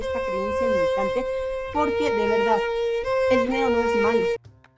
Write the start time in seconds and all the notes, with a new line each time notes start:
0.01 C5
1.74 A#4
3.03 C5
3.50 A#4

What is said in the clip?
esta creencia limitante, porque de verdad, el dinero no es malo.